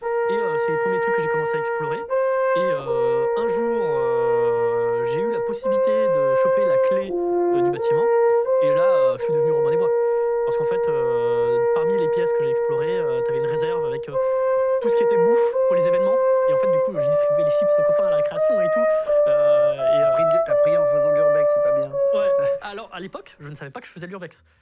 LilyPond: \new Staff \with { instrumentName = "horn" } { \time 4/4 \tempo 4 = 85 ais'2. c''4 | ais'1 | c''2 f'4 ais'4 | c''4 ais'2.~ |
ais'1 | c''4 ais'4 c''2 | d''2 dis''4 d''4 | e''4 d''2 cis''4 | }